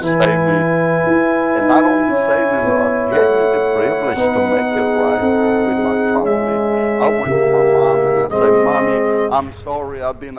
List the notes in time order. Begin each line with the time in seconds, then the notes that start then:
0.00 E3 E4 B4 G#5
1.06 E4
1.58 D#4
2.08 C#4 C#5
2.64 B3
3.11 A3 F#5
4.15 B3 D#4 B4
4.71 G#4
5.19 C4 A4
5.73 G#4
6.19 G#3 C#4 E5
7.25 C#3 A#3 G4
8.28 G#3 C4 G#4 D#5